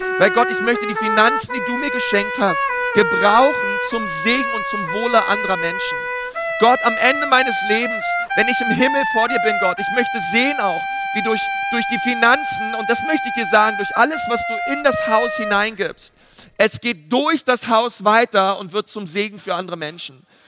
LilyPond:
\new Staff \with { instrumentName = "trumpet" } { \time 4/4 \tempo 4 = 123 fis'4. gis'8 a'4 b'4~ | b'4 cis''8 b'8 ais'4 b'4 | cis''2 b'2~ | b'4 e''2 g''4 |
e''8 f''8 g''4 a''4 f''4 | g''1~ | g''1~ | g''4 f''4. dis''4. | }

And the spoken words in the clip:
Weil Gott, ich möchte die Finanzen, die du mir geschenkt hast, gebrauchen zum Segen und zum Wohle anderer Menschen. Gott, am Ende meines Lebens, wenn ich im Himmel vor dir bin, Gott, ich möchte sehen auch, wie durch, durch die Finanzen, und das möchte ich dir sagen, durch alles, was du in das Haus hineingibst, es geht durch das Haus weiter und wird zum Segen für andere Menschen.